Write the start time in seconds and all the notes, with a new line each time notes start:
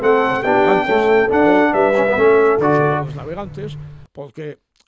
0.00 A3 C4 A4 F#5
0.41 B3 D4 G4 G5
0.84 A3 C#4 A4
1.28 D4 F#5
1.73 G3 B4 E5
1.95 C#4
2.07 B3
2.17 A3 C#4 A4
2.58 D3 F#4 D5